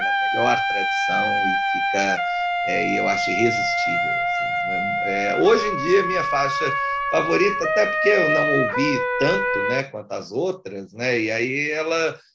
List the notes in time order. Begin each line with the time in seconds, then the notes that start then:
0.00 G5
2.16 F5
5.44 C#5
7.62 D#5
8.72 B4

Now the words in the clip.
Na melhor tradição, e fica é, eu acho irresistível. Assim. É, hoje em dia, minha faixa favorita, até porque eu não ouvi tanto né, quanto as outras, né, e aí ela,